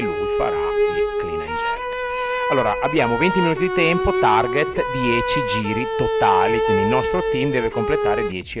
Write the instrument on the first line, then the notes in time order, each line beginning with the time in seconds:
violin
0.00 G#4
1.47 A#4
1.76 B4
2.97 A#4
3.55 F#4
4.76 B4
5.63 A4
7.72 G#4